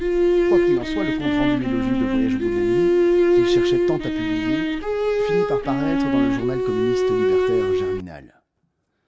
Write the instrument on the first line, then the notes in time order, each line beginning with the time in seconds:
viola
0.00 F4
0.82 D#4
1.20 D4
1.62 C4
2.39 F4
3.99 D#4
4.81 G#4
5.64 C#4
6.39 F#4